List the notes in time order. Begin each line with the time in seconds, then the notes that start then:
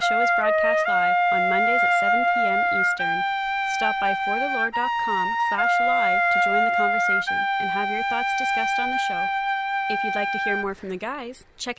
0.00 F5
0.42 D#5
0.85 F5
2.98 G5
4.72 A#5
5.57 F5
7.26 G5